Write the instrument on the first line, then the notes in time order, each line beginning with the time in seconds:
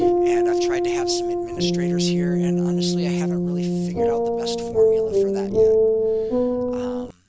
tuba
0.00 F4
1.57 F3
3.95 A#3
4.73 A3
5.11 G3
5.53 A3
6.30 B3